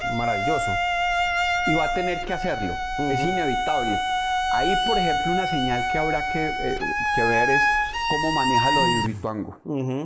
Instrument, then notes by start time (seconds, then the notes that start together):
violin
0.00 F5
2.26 F#5
6.80 G#5
7.93 A#5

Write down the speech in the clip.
maravilloso. Y va a tener que hacerlo, es inevitable. Ahí, por ejemplo, una señal que habrá que, eh, ver es cómo maneja lo de Hidroituango.